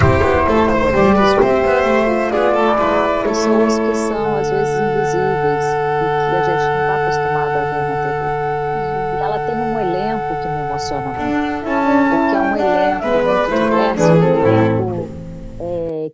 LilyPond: <<
  \new Staff \with { instrumentName = "flute" } { \time 4/4 \tempo 4 = 129 c''2 d''4 e''4~ | e''4 d''2 cis''4~ | cis''4 fis''2.~ | fis''1~ |
fis''1~ | fis''1~ | fis''4 a''4. g''8 fis''4 | e''8 d''8 c''4 b'8 a'4. | }
  \new Staff \with { instrumentName = "violin" } { \time 4/4 g'4 a'8 c''4 b'8 c''4~ | c''4 gis'8 a'8 b'4 a'4~ | a'1~ | a'1~ |
a'1~ | a'1~ | a'1 | b'4. a'8 gis'4 e'4 | }
  \new Staff \with { instrumentName = "horn" } { \time 4/4 e'2 g'2~ | g'8 f'4. e'2~ | e'4 d'2.~ | d'1~ |
d'1~ | d'1~ | d'4 e'8 d'8 e'4 d'4 | b4 e'4 d'8 c'4. | }
  \new Staff \with { instrumentName = "double bass" } { \time 4/4 c'8 b8 a4 g4 c'8 b8 | a4 b8 a8 gis4 a4~ | a4 d2.~ | d1~ |
d1~ | d1 | d'4 cis'2 d'4 | gis4 a4 e4 a,4 | }
>>